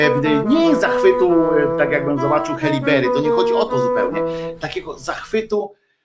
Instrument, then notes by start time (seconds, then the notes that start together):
bassoon
0.00 B3
0.23 A3
0.43 G#3
0.62 E3
0.83 B3
1.28 E3
2.15 E4
2.60 D#4
2.81 C#4
3.02 B3
3.22 A#3
3.67 B3
4.09 E3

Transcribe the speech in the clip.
nie zachwytu, e, tak jakbym zobaczył Helibery, to nie chodzi o to zupełnie, takiego zachwytu,